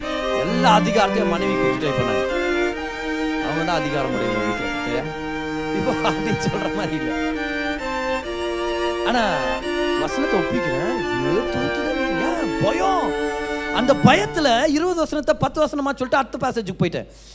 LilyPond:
<<
  \new Staff \with { instrumentName = "violin" } { \time 4/4 \tempo 4 = 131 dis''4 d''2 c''4 | dis''4 f''4 g''2~ | g''4 f''2 g''4~ | g''2.~ g''8 f''8 |
g''4 a''4 ais''2 | a''4 ais''4 g''4 a''4~ | a''4 g''2 a''4 | fis''1 | }
  \new Staff \with { instrumentName = "violin" } { \time 4/4 d''8 c''4. b'4 g'4 | c''4. ais'2~ ais'8 | c''2 ais'2~ | ais'1~ |
ais'4 c''4 d''2 | dis''4 d''4 c''2 | d''2 c''8 ais'8 a'4~ | a'1 | }
  \new Staff \with { instrumentName = "viola" } { \time 4/4 dis'8 g'8 gis'8 d'8 g'8 f'8 dis'4 | g'4 f'4 dis'2~ | dis'2 d'4 dis'4~ | dis'1~ |
dis'2 f'2 | c''4 f'4 g'4 f'4~ | f'2 e'2 | d'1 | }
  \new Staff \with { instrumentName = "cello" } { \time 4/4 c'4 f4 g4 c4 | c'4 d'4 dis'4. d'8 | c'8 ais8 gis4 ais4 dis4~ | dis2. dis'4 |
d'4 c'4 ais2 | c'4 d'4 e'4 f'8 e'8 | d'8 c'8 ais4 c'4 cis'4 | d'2 d2 | }
>>